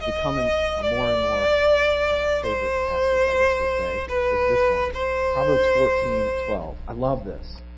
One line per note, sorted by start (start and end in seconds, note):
0.00 0.82 D#5
0.83 2.43 D5
2.43 4.07 C5
4.08 4.90 B4
4.94 6.58 C5